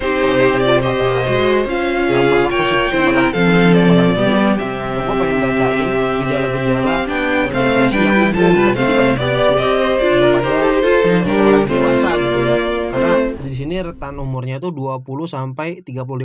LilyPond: <<
  \new Staff \with { instrumentName = "violin" } { \time 4/4 \tempo 4 = 144 c''4. d''8 dis''2 | f''2 g''2 | f''4 d''2 e''4~ | e''1~ |
e''8 f''8 g''4 f''4 g''4 | a''4 f''4 d''4 dis''4 | d''4 c''2 ais'4 | c''4 d''2 c''4 | }
  \new Staff \with { instrumentName = "violin" } { \time 4/4 g'2 c''2~ | c''4 gis'4 cis''4 c''8 ais'8 | a'2 g'2~ | g'1~ |
g'2 c''4 b'4 | a'8 b'8 c''4 d''4. c''8~ | c''8 ais'4 a'16 g'16 a'4 g'4 | f'1 | }
  \new Staff \with { instrumentName = "viola" } { \time 4/4 dis'4. f'8 g'4 fis'4 | f'2. e'4 | c'2 b4 c'4~ | c'1~ |
c'4 d'4 c'4 d'8 e'8 | f'4 c'4 g'2 | f'4 g'4 f'8 dis'8 d'4 | c'4 ais2 c'4 | }
  \new Staff \with { instrumentName = "cello" } { \time 4/4 c'2~ c'8 ais8 gis4 | cis'2 ais4 c'4 | f2 g4 c4~ | c2. c'4~ |
c'4 b4 a4 g4 | f8 g8 a4 b4 c'4 | d'4 dis'4 f'8 f8 g4 | a4 ais2 a4 | }
>>